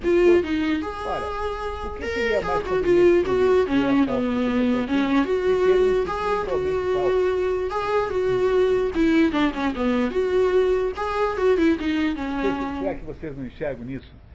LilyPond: \new Staff \with { instrumentName = "viola" } { \time 4/4 \tempo 4 = 148 f'4 dis'4 gis'2~ | gis'4 ais'4 gis'8 fis'8 f'4 | fis'4 cis'4 b2 | cis'4 fis'2 gis'4 |
fis'2. gis'4 | fis'2 e'4 d'8 cis'8 | b4 fis'2 gis'4 | fis'8 e'8 dis'4 cis'2 | }